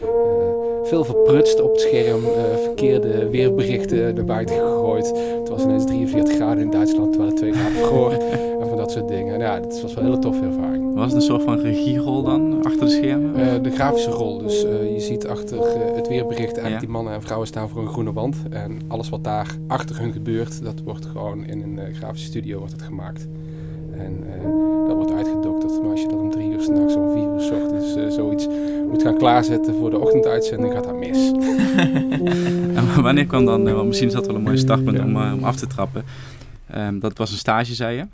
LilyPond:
\new Staff \with { instrumentName = "tuba" } { \time 4/4 \tempo 4 = 54 ais4 a4 ais8 gis8 g8 f8 | ais4 c'8 d'8 dis'4 ais4~ | ais4 c'4 d'4 dis'8 d'8 | c'8 ais8 gis4 ais4 dis4~ |
dis1~ | dis2 dis'2 | d'2 dis'4 a8 b8 | c'4 f4 g4 c4 | }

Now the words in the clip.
uh, veel verprutst op het scherm, uh, verkeerde weerberichten naar buiten gegooid. Het was ineens 43 graden in Duitsland, terwijl het 2 graden vroor en van dat soort dingen. Nou, ja, dat was wel een hele toffe ervaring. Was het een soort van regierol dan, achter de schermen? de grafische rol, dus je ziet achter het weerbericht eigenlijk ja. die mannen en vrouwen staan voor een groene wand. En alles wat daar achter hun gebeurt, dat wordt gewoon in een grafische studio wordt het gemaakt. En dat wordt uitgedokterd. Maar als je dat om drie uur s'nachts of vier uur s ochtends uh, zoiets moet gaan klaarzetten voor de ochtenduitzending, gaat dat mis. en wanneer kwam dan, want misschien is dat wel een mooi startpunt om, uh, om af te trappen. Um, dat was een stage, zei je?